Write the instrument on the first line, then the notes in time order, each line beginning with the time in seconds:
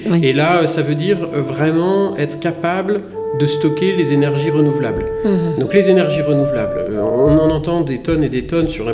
horn
0.00 E4
3.12 A4
5.66 D5
6.94 D#5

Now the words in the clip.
Oui. Et là, ça veut dire vraiment être capable de stocker les énergies renouvelables. Mmh. Donc les énergies renouvelables, euh, on en entend des tonnes et des tonnes sur la